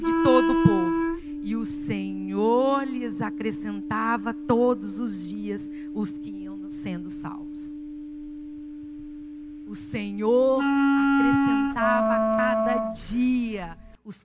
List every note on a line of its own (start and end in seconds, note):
0.00 1.18 E4
1.18 10.56 D4
10.56 11.73 C#4
11.78 12.95 A3